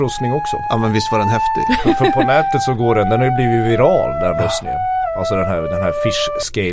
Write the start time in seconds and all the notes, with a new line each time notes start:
0.00 G#5
0.90 A5
1.83 G5
2.77 F#5
3.68 E5
4.63 F#5
5.05 E5
5.52 D5